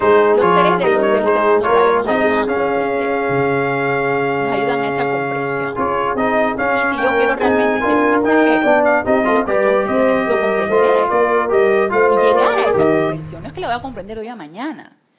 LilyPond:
<<
  \new Staff \with { instrumentName = "trumpet" } { \time 4/4 \tempo 4 = 146 c''4 cis''4 dis''8 cis''8 c''4 | cis''4 dis''4 f''2~ | f''1~ | f''2 cis''4 dis''4 |
f''4 g''4 gis''2 | g''4. f''8 dis''4 d''4 | dis''2. d''4 | dis''4 f''8 dis''8 d''4 dis''4 | }
  \new Staff \with { instrumentName = "horn" } { \time 4/4 gis'2 ais'4 gis'4 | ais'4 gis'2.~ | gis'1~ | gis'1~ |
gis'4 ais'4 gis'4 ais'4~ | ais'4 d''4 g'8 a'8 b'4 | c''4 ais'4 c''4 ais'4~ | ais'4 c''4. ais'4. | }
  \new Staff \with { instrumentName = "trombone" } { \time 4/4 dis'4 f'4 dis'2 | f'4 dis'4 cis'2~ | cis'1~ | cis'2 f'4 dis'4 |
cis'2 dis'4 f'4 | dis'4 d'4 dis'8 f'8 g'4~ | g'2 f'2 | g'4 f'4. g'16 gis'16 g'4 | }
  \new Staff \with { instrumentName = "tuba" } { \time 4/4 gis4 f4 g4 gis4 | ais4 c'4 cis'2 | cis1~ | cis2 cis'4 c'4 |
cis'4 ais4 c'4 d'4 | dis'4 b4 c'4 g4 | c'4 g4 a4 ais4 | g4 a4 ais4 dis4 | }
>>